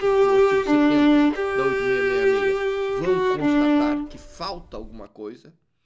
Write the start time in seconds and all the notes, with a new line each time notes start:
0.00 G4
0.66 D4
1.35 G4
3.05 F#4
3.39 D4